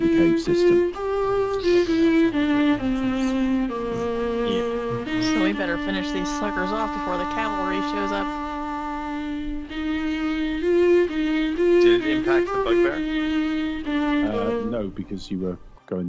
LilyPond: \new Staff \with { instrumentName = "viola" } { \time 4/4 \tempo 4 = 130 e'4 f'4 g'4. f'8 | e'4 d'4 c'2 | ais2. dis'4 | d'1~ |
d'1~ | d'4 dis'2 f'4 | dis'4 f'4 dis'8 f'8 g'8 f'8 | dis'2 d'4 ais4 | }